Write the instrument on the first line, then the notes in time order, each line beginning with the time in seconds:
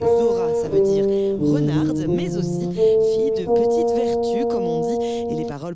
tuba
0.01 A#3
0.70 G3
1.38 D3
1.71 D#3
2.07 F3
2.76 A3
3.46 A#3